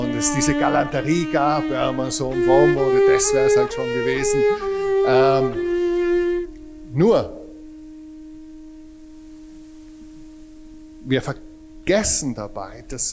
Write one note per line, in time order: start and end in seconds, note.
0.00 0.92 D4
0.92 2.31 D#4
2.32 2.77 F4
2.77 3.23 G4
3.23 3.69 G#4
3.70 4.16 A#4
4.18 4.59 G#4
4.59 5.52 G4
5.54 6.45 F4
6.45 12.91 D#4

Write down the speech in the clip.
und es diese Galanterie gab, ja, man so umworben wurde, das wäre es halt schon gewesen. Ähm, nur, wir vergessen dabei, dass